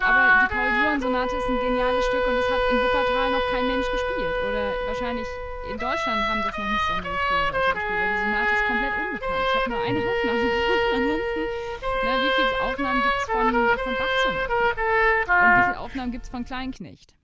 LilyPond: \new Staff \with { instrumentName = "oboe" } { \time 4/4 \tempo 4 = 122 fis'4 gis'4 b'2~ | b'1~ | b'2.~ b'8. e''16~ | e''4~ e''16 dis''4 cis''4 c''8 gis'16~ |
gis'2~ gis'8. c''4 ais'16~ | ais'1 | c''2 cis''4 a'8 ais'8 | c''4. ais'8 a'4 f'4 | }